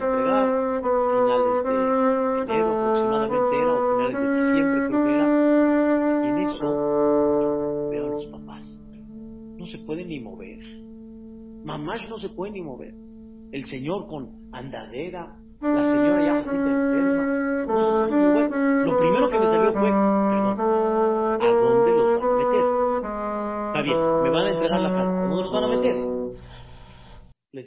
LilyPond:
\new Staff \with { instrumentName = "bassoon" } { \time 4/4 \tempo 4 = 73 c'4 b4 c'4 a4 | b4 cis'4 d'2 | d2 a2~ | a1~ |
a2. d'4 | cis'4. a8 d'8 cis'8 b8 a8 | g4 a4 ais4 b4 | gis4 e4 fis4 b,4 | }